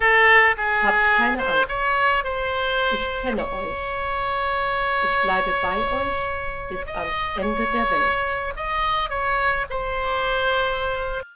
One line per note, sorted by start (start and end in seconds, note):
0.00 0.55 A4
0.57 1.38 G#4
1.38 1.66 C5
1.68 2.24 C#5
2.24 3.36 C5
3.37 6.86 C#5
6.86 7.41 D#5
7.41 8.53 C#5
8.56 9.09 D#5
9.09 9.65 C#5
9.70 11.23 C5